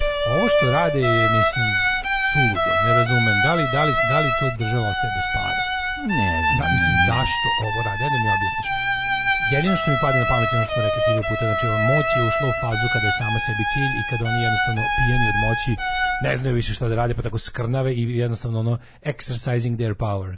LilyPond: \new Staff \with { instrumentName = "violin" } { \time 4/4 \tempo 4 = 118 d''2 e''4 fis''4 | g''4 e''4 fis''4 e''4~ | e''4 fis''2. | a''4 g''4 ais''4 a''4~ |
a''4 g''2 e''4~ | e''4 dis''4 e''2~ | e''4 fis''4 gis''2 | fis''4 gis''2 fis''4 | }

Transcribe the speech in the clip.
Ovo što rade je, mislim, suludo, ne razumem. Da li, da li, da li to država ostaje bez para? Ne znam. Da, mislim, ne, zašto ovo rade? Da mi objasniš. Jedino što mi pada na pamet je ono što smo rekli hiljadu puta, znači ova moć je ušla u fazu kada je sama sebi cilj i kada oni jednostavno pijani od moći ne znaju više šta da rade, pa tako skrnave i jednostavno ono exercising their power,